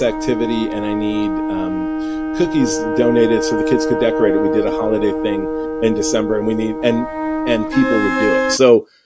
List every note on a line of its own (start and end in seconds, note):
0.00 8.57 D#4
0.00 2.56 D#4
0.00 7.71 A#4
0.00 7.71 G5
2.56 6.84 D#3
6.86 7.71 D#4
7.71 8.57 C4
7.71 8.57 C5
7.71 8.56 G#5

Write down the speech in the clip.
activity and I need um, cookies donated so the kids could decorate it. We did a holiday thing in December, and we need and and people would do it. So